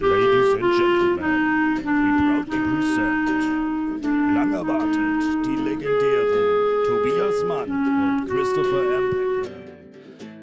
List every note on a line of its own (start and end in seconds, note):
0.01 0.59 G4
0.59 1.18 F4
1.18 1.79 D#4
1.83 2.44 D4
2.47 3.99 D#4
3.99 4.59 D4
4.59 5.82 D#4
5.82 7.65 G#4
7.65 8.26 C#4
8.26 9.47 F#4